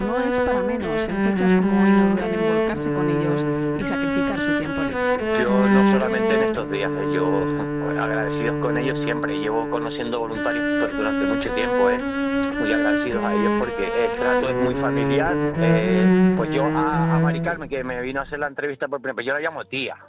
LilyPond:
\new Staff \with { instrumentName = "cello" } { \time 4/4 \tempo 4 = 110 b4. a8 g8 fis8 g4 | a4 d2 cis'4 | d'8 cis'8 b8 a8 g4 a4 | d1~ |
d2. d'4 | cis'4 b4 cis'4 d'4 | gis4 ais4 b8 b,8 cis4 | d8 e8 fis4 dis4 e4 | }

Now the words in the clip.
No es para menos. En fechas como hoy no dudan en volcarse con ellos y sacrificar su tiempo libre. Yo no solamente en estos días, ¿eh? yo agradecidos con ellos siempre. Llevo conociendo voluntarios pues durante mucho tiempo, ¿eh? Muy agradecidos a ellos porque el trato es muy familiar. Eh, pues yo a, a que me vino a hacer la entrevista por primera vez, yo la llamo tía.